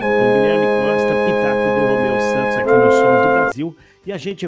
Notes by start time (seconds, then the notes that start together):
0.00 G#3 D#4 C5 G#5
2.62 A3 C4 F5